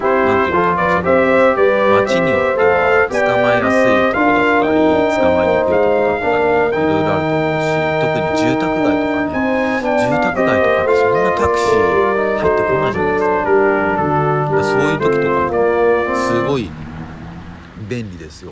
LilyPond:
<<
  \new Staff \with { instrumentName = "trumpet" } { \time 4/4 \tempo 4 = 116 c''4. d''8 e''4 d''4 | e''4 f''4 g''4 dis''4 | f''4 g''2 f''4~ | f''4 g''2.~ |
g''2 gis''4 g''8 f''8 | dis''4 f''8 dis''8 d''2 | c''4 d''8 c''8 ais'4 a'4 | ais'4 c''4 d''2 | }
  \new Staff \with { instrumentName = "horn" } { \time 4/4 g'4 a'8 b'8 c''4 b'4 | c''2 d''4 c''4 | ais'2 c''2 | ais'1~ |
ais'2 c''4 d''4 | c''2 ais'2 | fis'8 g'8 a'4 g'4 fis'4 | g'4 f'2. | }
  \new Staff \with { instrumentName = "trombone" } { \time 4/4 e'4 f'4 g'2~ | g'4 a'4 g'2 | f'4 dis'2. | d'4 dis'2.~ |
dis'2. d'4 | g'4 f'2~ f'8 dis'8~ | dis'4 d'2.~ | d'4 c'4 ais4 c'4 | }
  \new Staff \with { instrumentName = "tuba" } { \time 4/4 c'4 f4 c'4 g4 | c'8 b8 a4 b4 c'4 | d'4 dis'8 d'8 c'8 ais8 gis4 | ais4 dis2. |
dis'4 d'4 c'4 b4 | c'8 ais8 a4 ais8 a8 g4 | a8 g8 fis4 g4 d4 | g4 a4 ais2 | }
>>